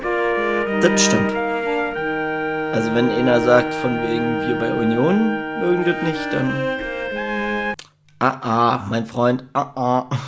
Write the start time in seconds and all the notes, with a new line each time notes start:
0.00 A#3 F4 A#4 D5
0.35 G#3
0.66 G3 D#4 D#5
1.31 A#3 F5
1.62 D4
1.94 D#3 D#4 G5
5.82 D#4
6.15 D4
6.46 C4 C5
6.81 A#3
7.10 G#3 G#5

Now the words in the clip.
Das stimmt. Also wenn einer sagt, von wegen wir bei Union mögen das nicht, dann ah ah, mein Freund, ah